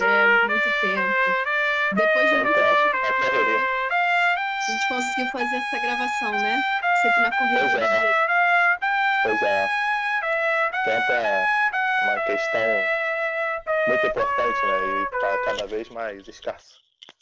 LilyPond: \new Staff \with { instrumentName = "trumpet" } { \time 4/4 \tempo 4 = 123 ais'4 d''4 c''4 d''4 | dis''4 d''4 c''2 | f''4 g''2 gis''4~ | gis''4 g''4 f''4 g''4 |
e''4 f''4 g''4 gis''4~ | gis''4 e''4 fis''4 gis''4 | fis''4 e''2. | dis''4 cis''2 b'4 | }